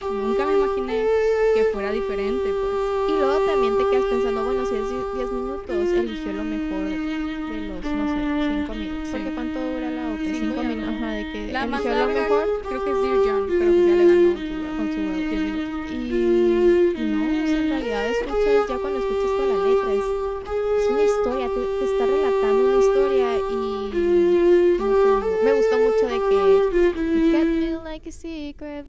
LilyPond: \new Staff \with { instrumentName = "viola" } { \time 4/4 \tempo 4 = 69 g'4 a'4 g'2~ | g'2~ g'8 f'8 dis'4~ | dis'4 d'4 dis'2~ | dis'4. gis'4 g'4 f'8~ |
f'8 dis'2 f'4 dis'8~ | dis'8 ais'8 gis'8 g'2 gis'8~ | gis'8 g'2. f'8~ | f'8 g'8 a'4 g'8. f'16 e'4 | }